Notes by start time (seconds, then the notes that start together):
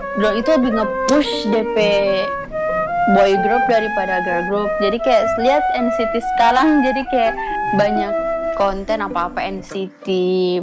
0.00 C#5
0.42 C5
0.61 C#5
0.70 D#5
0.81 C5
1.23 A#4
2.05 C#5
2.50 D#5
2.86 F5
3.31 G5
3.70 G#5
4.53 D#5
4.98 E5
5.38 F#5
5.78 E5
6.20 F#5
6.61 G#5
7.05 F#5
7.24 G#5
7.36 A5
7.45 G#5
7.85 F#5
8.06 E5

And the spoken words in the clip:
dong itu lebih nge-push DP boy group daripada girl group. Jadi kayak lihat NCT sekarang jadi kayak banyak konten apa-apa NCT,